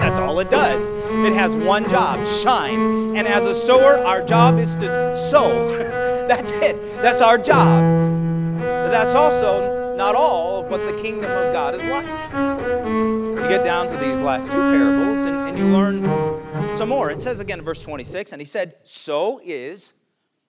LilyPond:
\new Staff \with { instrumentName = "double bass" } { \time 4/4 \tempo 4 = 112 fis4 gis4 a4 gis8 fis8 | gis4 a4 ais4 b4 | e4 b4 ais4 b4 | gis4 b4 e2 |
b1 | gis4 b4 e'8 dis'8 cis'8 b8 | a4 b4 c'4 cis'4~ | cis'4 g4 dis4 gis4 | }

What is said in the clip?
That's all it does. It has one job shine. And as a sower, our job is to sow. that's it. That's our job. But that's also not all of what the kingdom of God is like. You get down to these last two parables and, and you learn some more. It says again in verse 26, and he said, So is